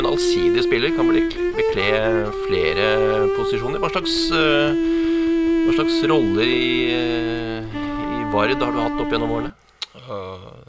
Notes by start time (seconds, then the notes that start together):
0.00 F4
0.87 E4
1.36 F4
1.53 A4
1.78 G4
2.03 F4
2.25 G4
4.01 E4
7.72 D4